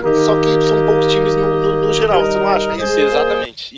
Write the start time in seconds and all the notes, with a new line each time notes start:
0.00 D#3 A#3 G4 D#5
2.08 G3 D#4 A#4
2.77 G#3 G#4 C5
3.11 A#3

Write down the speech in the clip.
Só que são poucos times no, no, no geral, você não acha isso? Exatamente.